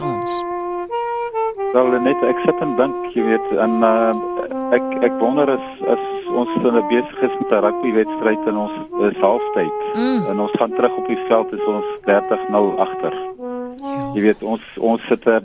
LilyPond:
\new Staff \with { instrumentName = "saxophone" } { \time 4/4 \tempo 4 = 135 f'2 ais'4 a'8 g'8 | f'2. g'4 | f'2 c'2~ | c'4 g'4 f'8 e'8 d'4 |
g'4 f'4 dis'2 | f'8 fis'8 gis'2. | fis'2 gis'4 fis'4~ | fis'2 b4 cis'4 | }